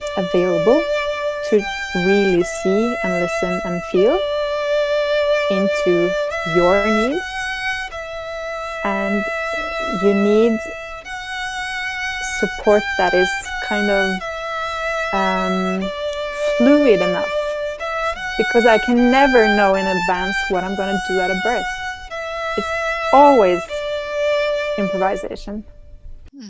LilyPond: \new Staff \with { instrumentName = "violin" } { \time 4/4 \tempo 4 = 76 d''2 g''4 e''4~ | e''4 d''2. | e''4 fis''4 e''2~ | e''2 fis''2 |
g''4 fis''4 e''2 | d''2~ d''8 e''8 fis''4 | g''4 a''8 g''8 fis''2 | e''2 d''2 | }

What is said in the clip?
available to really see and listen and feel into your needs and you need support that is kind of um, fluid enough because I can never know in advance what I'm going to do at a birth. It's always improvisation, mm.